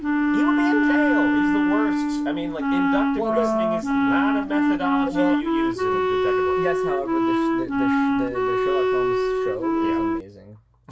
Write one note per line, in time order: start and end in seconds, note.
0.00 2.55 D4
2.57 3.20 C#4
3.20 3.82 A3
3.82 4.46 C#4
4.46 4.78 D4
4.78 5.09 C#4
5.10 5.41 D4
5.41 5.73 E4
5.75 7.02 F#4
7.03 7.66 E4
7.66 8.29 C#4
8.31 9.57 F#4
9.57 10.20 E4